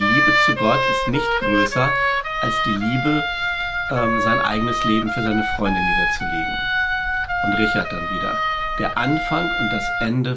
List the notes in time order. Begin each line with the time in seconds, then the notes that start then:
0.00 D5
0.56 C5
1.12 A#4
1.40 C5
1.70 C#5
2.23 D#5
2.80 F5
3.95 C#5
4.49 D#5
5.05 F5
5.29 F#5
5.64 G#5
6.19 F#5
7.28 F5
7.84 D#5
8.96 F5